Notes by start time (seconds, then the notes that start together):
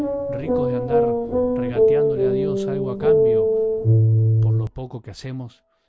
0.00 C#4
0.46 B3
0.88 A#3
1.31 B3
1.74 A3
2.15 G3
3.01 A3
3.84 A2